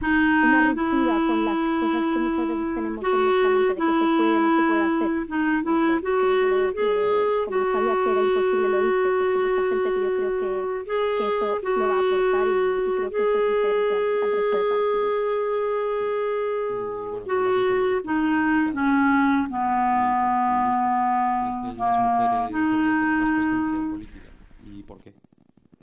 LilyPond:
\new Staff \with { instrumentName = "clarinet" } { \time 4/4 \tempo 4 = 80 dis'4 e'2. | fis'4 e'2 dis'8 e'8 | fis'4 gis'4 fis'2~ | fis'2~ fis'8 gis'4 fis'8~ |
fis'4. gis'2~ gis'8~ | gis'2. fis'4 | dis'4 cis'4 b2~ | b4 ais4 dis'2 | }